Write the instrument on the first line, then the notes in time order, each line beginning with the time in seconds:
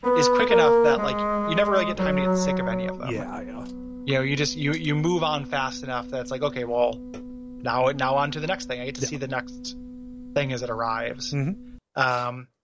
bassoon
0.03 B3
0.48 A#3
0.96 G#3
1.97 F#3
2.95 B3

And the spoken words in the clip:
is quick enough that like you never really get time to get sick of any of them. yeah, yeah. you know, you just you you move on fast enough that it's like, okay, well, now now on to the next thing. I get to Yeah. see the next thing as it arrives. Mhm. Um,